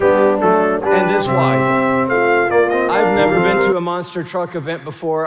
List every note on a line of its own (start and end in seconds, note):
0.00 0.40 G3
0.00 0.40 B3
0.00 0.83 D4
0.00 0.40 G4
0.40 0.83 F#3
0.40 0.82 A3
0.40 0.82 A4
0.83 1.25 G3
0.83 1.24 D4
0.83 2.08 G4
0.83 1.26 B4
1.24 1.67 C3
1.24 2.49 C4
1.24 2.08 E5
1.67 2.08 C4
2.08 2.50 A3
2.08 2.94 F4
2.08 2.50 F5
2.49 2.70 A#3
2.49 3.12 A#3
2.49 2.69 D5
2.69 2.91 C4
2.69 2.90 D#5
2.92 3.34 D4
2.92 3.33 A#4
2.92 3.72 F5
3.16 3.30 D#3
3.30 3.51 F3
3.30 3.72 C4
3.30 3.54 A4
3.53 3.72 G3
3.53 3.72 A#4